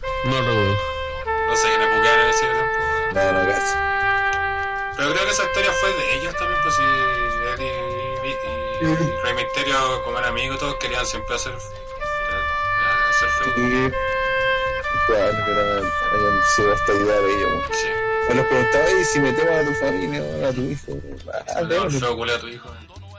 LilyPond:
\new Staff \with { instrumentName = "oboe" } { \time 4/4 \tempo 4 = 95 c''2 a'2~ | a'4 g'2. | c''2 d''2 | c''1~ |
c''2. d''4~ | d''2 c''4. d''8 | e''4 d''2 cis''4 | a'1 | }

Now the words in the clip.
No lo dudo. No sé quiénes buquearon en ese tiempo. No, no, cacho. Pero creo que esa historia fue de ellos también, pues si Eddie y, y- y Rey Misterio, como eran amigos, todos querían siempre hacer, eh, hacer feudo. Probable que eran, hayan sido esta idea de ellos, weón. Sí, O les preguntaba, y si metemos a tu familia o a tu hijo, ah, feo culé a tu hijo.